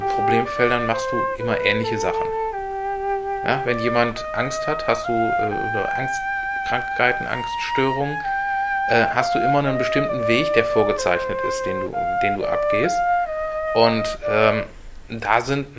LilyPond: \new Staff \with { instrumentName = "flute" } { \time 4/4 \tempo 4 = 131 g'4 d''4 c''4 b'4 | a'4. g'2~ g'8 | d''4 dis''2 f''4 | g''1 |
ais''4. gis''8 g''2 | f''4 dis''4 d''2 | c''2 f''4 d''4 | f''4 dis''2 d''4 | }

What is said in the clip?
Problemfeldern machst du immer ähnliche Sachen. Ja, wenn jemand Angst hat, hast du äh, oder Angstkrankheiten, Angststörungen, äh, hast du immer einen bestimmten Weg, der vorgezeichnet ist, den du, den du abgehst. Und ähm, da sind